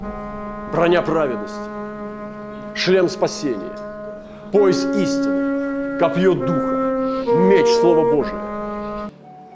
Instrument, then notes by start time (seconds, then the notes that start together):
bassoon
0.01 G#3
4.52 C#4
6.38 C4
7.25 A#3
8.20 G#3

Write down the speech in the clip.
Броня праведности. Шлем спасения. Пояс истины. Копье духа. Меч Слова Божия